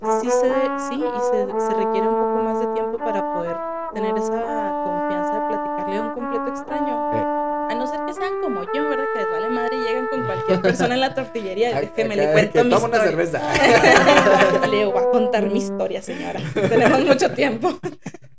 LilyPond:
\new Staff \with { instrumentName = "trombone" } { \time 4/4 \tempo 4 = 121 a8 b8 cis'4 b4 a4~ | a2 d'4 e'4 | a4 d'2.~ | d'8 cis'4 d'2~ d'8~ |
d'8 g'4 a'2~ a'8~ | a'4. e'2~ e'8~ | e'2. d'4 | c'2 b4 g4 | }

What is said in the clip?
sí, se, sí, y se, se requiere un poco más de tiempo para poder tener esa confianza de platicarle a un completo extraño. Eh. A no ser que sean como yo, ¿verdad? Que les vale madre y llegan con cualquier persona en la tortillería. y Déjeme, acá, le cuento que mi toma una cerveza. Le voy a contar mi historia, señora. Tenemos mucho tiempo.